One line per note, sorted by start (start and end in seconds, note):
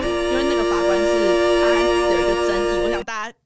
0.00 3.02 A#3
0.00 3.02 F4
0.00 3.00 D5
0.00 3.01 A#5